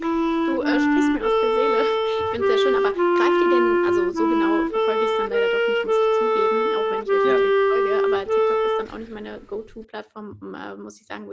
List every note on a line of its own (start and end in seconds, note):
0.00 0.59 E4
0.60 1.18 D4
1.19 2.37 A4
2.38 2.94 G4
2.94 4.12 F4
4.12 4.70 E4
4.70 5.28 A4
5.30 5.85 A#4
5.85 7.03 A4
7.06 8.24 G4
8.26 8.84 A4